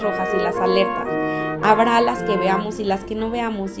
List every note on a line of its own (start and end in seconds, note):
0.00 0.27 F#3
0.00 0.53 F#4
0.00 2.14 A#4
0.00 0.53 D#5
0.27 0.54 G#3
0.53 1.07 A#3
0.53 1.05 F4
0.53 1.05 C#5
1.05 1.60 D#3
1.05 1.58 F#4
1.05 1.58 D#5
1.59 2.14 A#3
1.59 2.67 F4
1.59 2.12 C#5
2.13 2.68 F3
2.13 2.67 A4
2.13 2.66 C5